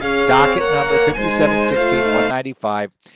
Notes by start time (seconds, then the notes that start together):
0.00 C#4 G#4 C#5 F5
0.31 C4
0.57 A#3 A#4 F#5
1.13 G#3 D#4 C5 G#5
1.75 A3 F4 F5
2.02 D#4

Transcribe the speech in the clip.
docket number 5716195,